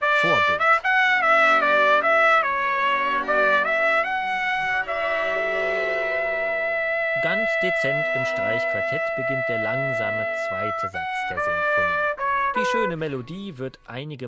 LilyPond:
\new Staff \with { instrumentName = "trumpet" } { \time 4/4 \tempo 4 = 148 d''4. e''8 fis''4 e''4 | d''4 e''4 cis''2 | d''4 e''4 fis''2 | e''1~ |
e''1~ | e''1~ | e''2. fis''4 | d''2 cis''4 b'4 | }